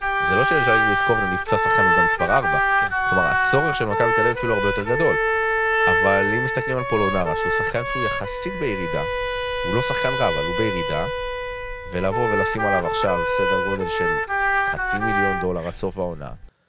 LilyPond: \new Staff \with { instrumentName = "oboe" } { \time 4/4 \tempo 4 = 124 g'2. a'4~ | a'8 g'16 fis'16 g'4 fis'2 | a'4 b'4 a'2~ | a'2 cis''4 a'4 |
cis''4 b'2.~ | b'1~ | b'4 a'4 g'8 a'8 b'4~ | b'8 a'4 g'4 fis'8 g'4 | }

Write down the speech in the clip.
זה לא שלז'אגר איצקובנה נפצע שחקן בעמדה מספר 4. כן. כלומר, הצורך של מכבי תל אביב אפילו הרבה יותר גדול. אבל אם מסתכלים על פולונרה, שהוא שחקן שהוא יחסית בירידה, הוא לא שחקן רע, אבל הוא בירידה, ולבוא ולשים עליו עכשיו סדר גודל של חצי מיליון דולר עד סוף העונה,